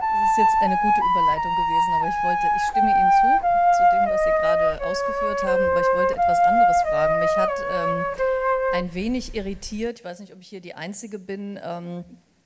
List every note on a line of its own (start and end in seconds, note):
0.00 0.67 A5
0.67 1.00 G#5
1.00 1.35 B5
1.36 2.02 A#5
2.02 2.71 G#5
2.73 3.41 G5
3.42 4.06 F5
4.06 4.74 D#5
4.78 5.46 C#5
5.46 6.14 C5
6.16 6.84 F5
6.84 7.48 D#5
7.48 8.16 C#5
8.18 8.86 C5